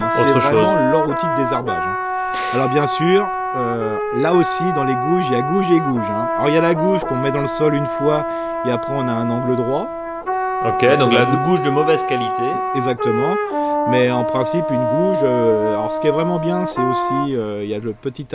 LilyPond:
\new Staff \with { instrumentName = "trombone" } { \time 4/4 \tempo 4 = 111 e'4 dis'4 e'4 fis'4~ | fis'2. gis'4 | fis'2. e'4~ | e'8 dis'8 e'2.~ |
e'2. fis'4~ | fis'1 | gis'4 d'4 dis'2~ | dis'2. f'4 | }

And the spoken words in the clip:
Hein. C'est vraiment leur outil de désherbage. Hein. Alors bien sûr, euh, là aussi, dans les gouges, il y a gouge et gouge. Hein. Alors il y a la gouge qu'on met dans le sol une fois et après on a un angle droit. Ok, donc la, gouge de mauvaise qualité. Exactement. Mais en principe, une gouge. Euh, alors ce qui est vraiment bien, c'est aussi euh, il y a le petit